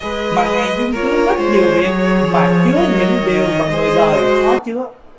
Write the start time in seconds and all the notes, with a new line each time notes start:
0.00 G#3 G#4 B4 D#5
0.90 A#3 F4 A#4 C#5
1.37 G#3 C5
1.83 F#3 G#4 C#5
2.28 F3
2.75 F#3 A#4 D#5
3.21 D#3
3.69 G#3 G#4 C5
4.14 F#4